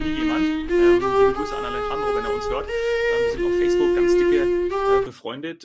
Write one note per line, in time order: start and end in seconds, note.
0.00 0.67 D#4
0.69 1.00 F4
1.00 1.34 G4
1.35 2.68 G#4
2.68 3.35 A#4
3.37 4.70 F4
4.70 5.04 G4